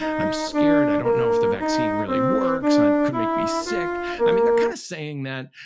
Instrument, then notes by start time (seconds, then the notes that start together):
bassoon
0.00 D#4
0.53 D4
1.03 A#3
1.60 D#4
2.07 C4
2.61 D4
3.12 E4
3.65 F4
4.17 A#3